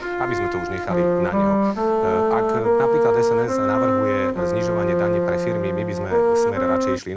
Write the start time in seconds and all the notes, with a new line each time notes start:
0.00 F4
0.88 F3
1.30 G3
1.75 A3
2.62 A#3
3.46 C4
4.35 F3
6.09 A#3
6.54 C4